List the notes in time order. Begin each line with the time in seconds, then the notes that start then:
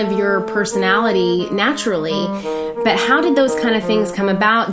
0.00 A3
0.70 A#3
1.37 G#3
2.08 G3
2.41 D#3
2.74 A#3
3.45 D#3
3.80 F3
4.17 G3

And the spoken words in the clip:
of your personality naturally, but how did those kind of things come about?